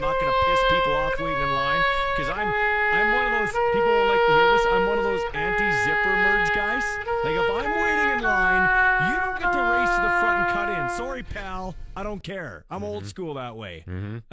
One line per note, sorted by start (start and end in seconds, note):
0.00 1.17 C5
1.17 2.34 C#5
2.36 3.53 G#4
3.53 5.29 A#4
5.33 7.05 G#4
7.05 7.63 A#4
7.63 8.22 G#4
8.22 9.40 F#4
9.41 11.18 F4